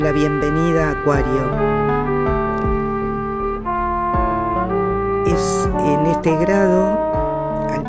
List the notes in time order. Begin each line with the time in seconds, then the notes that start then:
0.00 G4
1.56 G#4
2.05 G4
3.65 F4
4.68 G4
5.72 D4
6.28 D#4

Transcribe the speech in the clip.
la bienvenida a Acuario. Es en este grado, al